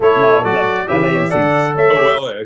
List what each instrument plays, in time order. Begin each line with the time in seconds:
0.00 tuba A3, trombone E4, horn A4, trumpet C#5
0.43 tuba F#3, trombone F#4, trumpet D5
0.87 tuba E3, trombone G4, horn B4, trumpet E5
1.11 horn C#5
1.29 tuba D3, trombone A4, horn D5, trumpet F#5
1.74 tuba A3, horn C#5, trumpet E5
1.96 trombone G4